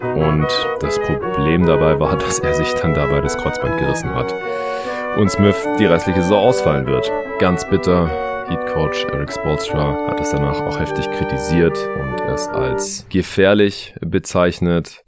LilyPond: <<
  \new Staff \with { instrumentName = "trumpet" } { \time 4/4 \tempo 4 = 149 b'8 cis''8 dis''4 e''8 dis''8 cis''4 | b'4 cis''4 dis''4 e''4 | fis''4 gis''4 fis''2 | d''4 e''4 fis''4 g''4 |
fis''4 e''2. | fis''4 d''2 e''4 | fis''2. g''4~ | g''4 d''2 ais'4 | }
  \new Staff \with { instrumentName = "horn" } { \time 4/4 fis'4 b'2 ais'4 | gis'4 fis'2 gis'4 | a'8 b'4. ais'4 cis''4 | b'4 a'2 b'8 cis''8 |
d''4 cis''4 a'4 b'4 | cis''4 b'2 a'4~ | a'2. ais'4~ | ais'2 a'4 g'4 | }
  \new Staff \with { instrumentName = "trombone" } { \time 4/4 dis'8 e'8 fis'4 gis'4 fis'4 | dis'4 cis'4 b4. e'8~ | e'8 dis'8 e'8 dis'8 cis'4 fis'4~ | fis'4 e'4 d'2 |
b4 e'8 d'8 e'8 fis'8 g'4 | fis'2 g'4 e'4 | d'1~ | d'4 g'4 d'2 | }
  \new Staff \with { instrumentName = "tuba" } { \time 4/4 b,4 b8 ais8 gis4 fis4 | gis4 ais4 b4 gis4 | b4 e4 fis4 ais4 | b4 cis'4 d'4 b4 |
g4 a4 cis'4 b4 | ais4 b2 cis'4 | d'2 d4 g4~ | g2 fis4 g4 | }
>>